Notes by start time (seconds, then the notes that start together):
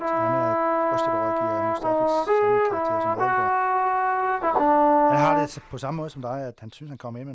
0.00 E4
1.81 D#4
2.26 G#4
2.71 E4
3.19 F#4
4.42 E4
4.58 D4